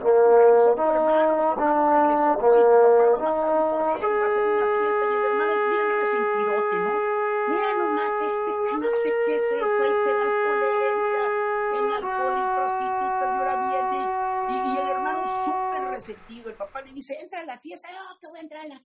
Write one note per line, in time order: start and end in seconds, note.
0.00 0.76 A#3
0.76 1.56 D#4
1.58 2.38 D4
2.40 3.19 A#3
3.19 3.99 D#4
4.01 8.80 G#4
8.80 9.60 A#4
9.61 12.01 G#4
12.01 16.01 F#4